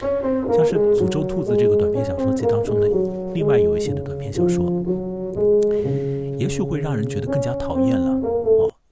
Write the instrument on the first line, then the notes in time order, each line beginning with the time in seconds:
tuba
0.01 C#4
0.23 C4
0.48 A#3
0.73 G#3
0.99 F#3
1.46 G#3
1.94 C#4
2.17 C4
2.42 A#3
2.66 G#3
2.92 F#3
3.39 G#3
3.85 C#3
4.36 F3
4.86 F#3
5.35 G#3
5.84 C#3
7.26 C#4
7.74 C4
8.23 A#3
8.44 A3